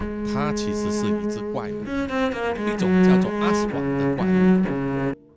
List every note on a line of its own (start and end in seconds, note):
0.00 1.85 G#3
1.86 2.09 C#4
2.09 2.32 C4
2.32 2.55 A#3
2.57 2.78 G#3
2.78 3.24 F#3
3.24 3.70 G#3
3.71 4.18 C#3
4.18 4.65 F#3
4.68 5.14 C#3